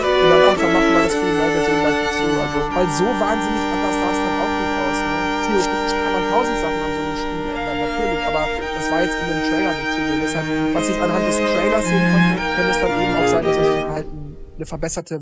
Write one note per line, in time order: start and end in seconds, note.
0.00 0.55 B3
0.00 0.55 F#4
0.00 0.54 B4
0.00 0.56 D5
0.55 1.09 C#4
0.55 1.10 E4
0.55 2.69 A4
0.55 1.09 E5
1.09 8.61 D4
1.09 2.18 D4
1.09 2.70 F#5
2.18 2.70 D3
2.70 7.50 G3
2.70 10.72 A#4
2.70 7.53 G5
7.50 8.58 A#3
7.50 8.61 F5
8.59 10.20 D#4
8.59 12.88 D#4
8.59 10.75 G5
10.21 10.75 D#3
10.72 11.83 G#3
10.72 12.33 C5
10.72 11.83 D#5
11.83 12.37 F3
11.83 12.36 G#5
12.36 12.88 A#3
12.36 13.16 A#4
12.36 12.85 G5
12.85 13.41 A#2
12.85 13.41 D4
12.85 13.39 F5
13.17 13.42 G#4
13.41 13.97 D#3
13.41 13.94 A#3
13.41 13.96 G4
13.41 13.95 D#5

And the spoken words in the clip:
und dann, ach, da machen wir das für die neue Version gleich dazu. Also, weil so wahnsinnig anders sah es dann auch nicht aus, ne? Theoretisch kann man tausend Sachen an so einem Spiel ändern, natürlich, aber das war jetzt in dem Trailer Trailer nicht zu sehen. Deshalb, was ich anhand des Trailers sehen konnte, könnte es dann eben auch sein, dass es ja halt ein, eine verbesserte